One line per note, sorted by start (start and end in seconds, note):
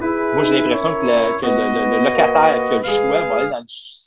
0.00 0.35 E4
0.00 1.42 E4
0.00 0.71 G#4
0.00 0.71 B4
0.35 0.70 D#4
0.70 1.41 C#4
0.70 1.41 A#4
0.70 1.42 C#5
1.42 2.12 B3
1.42 2.83 F#4
1.42 3.52 B4
1.42 2.83 D#5
2.12 2.83 A#3
2.83 3.52 G#3
2.83 3.52 G#4
2.83 3.52 F5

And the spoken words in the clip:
moi, j'ai l'impression que, le, locataire qui a le choix va aller dans,